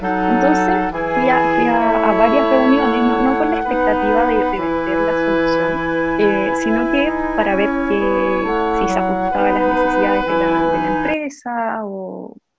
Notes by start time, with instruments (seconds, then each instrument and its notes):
0.00 bassoon F#3, clarinet D#4, oboe A4, flute F#5
0.90 bassoon E3, clarinet E4, oboe G#4, flute G#5
1.80 bassoon A3, oboe C#5, flute E5
2.76 flute F#5
3.63 bassoon B3, clarinet D#4, oboe B4
4.56 bassoon E3, clarinet E4, flute G#5
6.61 bassoon E4
7.04 bassoon D#4
7.49 bassoon C#4, oboe C#5
7.99 bassoon B3
8.42 bassoon A3, flute F#5
8.87 bassoon F#3
9.31 bassoon B3, clarinet D#4, oboe B4
10.24 bassoon E3, clarinet E4, flute G#5
10.68 clarinet D#4